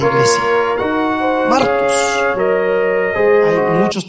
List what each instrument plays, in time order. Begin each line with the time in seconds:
0.00 tuba A#3, trombone F4, horn A#4, trumpet C#5
0.77 tuba D#4, trombone F#4, trumpet F#5
1.20 horn C5
1.58 tuba C#4, trombone G#4, horn C#5, trumpet F5
2.34 tuba F#3, trombone A#4, trumpet D#5
3.14 tuba G#3, trombone G#4, horn C5
3.54 trombone F#4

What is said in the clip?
iglesia. Martus. Hay muchos